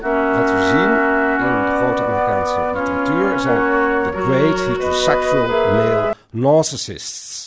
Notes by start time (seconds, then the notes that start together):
0.00 A#3 C#4 F#4 E5
1.39 B3 D5
2.08 B3
2.73 C#4 F4 C#5
3.44 A#3 F#4
4.13 F#3 F#4 A#4
4.79 B3 B4 D#5
5.45 A#3 G#4 E5
5.82 G#3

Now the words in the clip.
wat we zien in de grote Amerikaanse literatuur zijn de great heterosexual male narcissists.